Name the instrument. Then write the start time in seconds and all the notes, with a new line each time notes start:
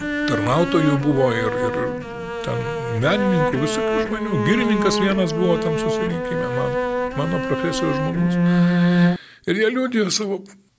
cello
0.00 D4
0.52 C#4
1.00 B3
2.01 A#3
3.01 B3
3.54 A3
4.07 G#3
5.11 A3
6.11 B3
7.11 C4
8.15 F3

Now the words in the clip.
tarnautojų buvo ir, ir ten menininkų, visokių žmonių. Girininkas vienas buvo tam susirinkime, man, mano profesijos žmogus. Ir jie liūdėjo savo